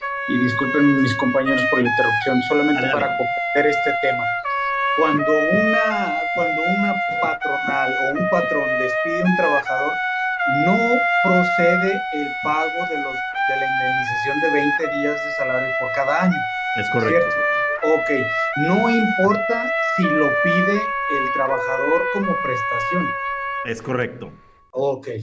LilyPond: \new Staff \with { instrumentName = "trumpet" } { \time 4/4 \tempo 4 = 81 cis''2 dis''8 gis''8 fis''4 | f''2 cis''4 dis''4 | f''2 fis''4 dis''4~ | dis''8 gis''8 fis''4 f''2 |
fis''2 g''4 gis''4 | e''2 fis''4 d''4 | e''4 fis''4 e''4 d''4 | cis''4 b'4 cis''2 | }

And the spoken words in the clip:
disculpen mis compañeros por la interrupción, solamente para comprender este tema cuando una, cuando una patronal o un patrón despide a un trabajador, no procede el pago de, los, de la indemnización de 20 días de salario por cada año. Es correcto. Ok, no importa si lo pide el trabajador como prestación. Es correcto. Ok,